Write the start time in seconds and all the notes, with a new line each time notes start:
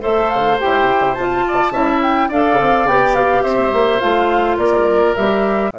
0.00 A3 A4 C5 E5
0.30 F5
0.58 E4 G4 G5
1.14 F4 A5
1.47 D5
1.71 C#4 E4 E5
2.02 G5
2.28 D4 A4 D5 F5
2.60 C4
2.86 B3 G4 G5
3.14 F5
3.42 C4 C5 E5
3.72 A#3
3.99 A3 F4 F5
4.57 A#3 A#4 D5
5.15 G3 G4 E5